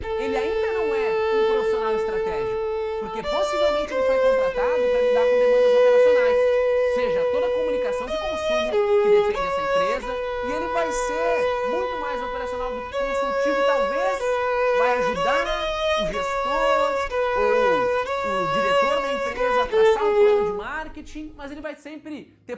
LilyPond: \new Staff \with { instrumentName = "violin" } { \time 4/4 \tempo 4 = 93 a'1~ | a'4 d''4 c''4 b'4~ | b'1~ | b'8 dis''4 gis'4 cis''4 b'8~ |
b'1 | cis''2 b'4. cis''8 | dis''4 cis''4. b'4. | cis''2 b'8 a'8 gis'4 | }